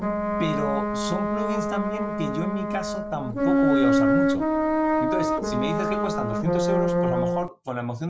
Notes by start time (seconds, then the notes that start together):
0.00 G#3
3.33 C#4
4.38 D#4
5.41 G#3
6.43 F3